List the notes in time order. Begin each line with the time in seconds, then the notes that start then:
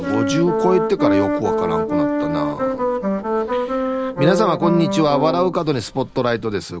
0.00 C#4
0.45 A3
0.98 D4
1.42 A3
1.87 D4
2.58 C4
2.76 B3
3.01 G3
3.22 A3
3.47 B3
3.67 C4
4.15 F3
4.59 G3
5.07 C3